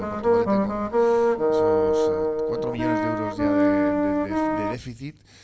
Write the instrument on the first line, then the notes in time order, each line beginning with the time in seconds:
bassoon
0.00 G#3
0.22 A#3
0.45 G3
0.67 G#3
0.91 A#3
1.37 D#3
2.77 D#4
3.37 D4
4.28 D#4